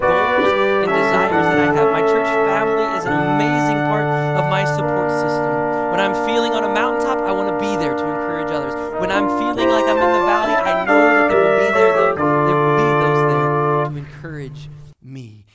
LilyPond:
<<
  \new Staff \with { instrumentName = "trumpet" } { \time 4/4 \tempo 4 = 138 d''2 e''4 fis''4 | e''2. fis''4~ | fis''2. f''4~ | f''1~ |
f''1~ | f''2 ais''4 a''4~ | a''8 g''8 f''4 e''2 | d''1 | }
  \new Staff \with { instrumentName = "horn" } { \time 4/4 b'2 a'2~ | a'1~ | a'2. ais'4~ | ais'1~ |
ais'1~ | ais'2 c''4. d''8 | e''4 d''2 cis''4 | a'1 | }
  \new Staff \with { instrumentName = "trombone" } { \time 4/4 fis'4 g'4 cis'4 d'4 | cis'2. d'4~ | d'1~ | d'1~ |
d'1~ | d'8 dis'8 f'4 g'4 f'4 | e'4 a'4 ais'4 a'8 g'8 | f'1 | }
  \new Staff \with { instrumentName = "tuba" } { \time 4/4 b4 g4. fis8 e8 d8 | a2. d4~ | d2. ais4~ | ais1~ |
ais1~ | ais4 d'4 e'4 f'4 | cis'4 d'4 g4 a4 | d1 | }
>>